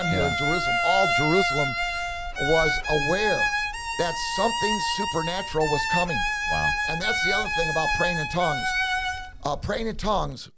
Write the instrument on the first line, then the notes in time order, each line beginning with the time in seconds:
violin
0.00 F5
2.35 F#5
2.84 G#5
3.73 A#5
5.60 A5
6.07 G#5
7.00 F#5
7.44 G#5
8.39 F#5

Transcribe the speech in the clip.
on? here Yeah. in Jerusalem? All Jerusalem was aware that something supernatural was coming. Wow. And that's the other thing about praying in tongues. Uh, praying in tongues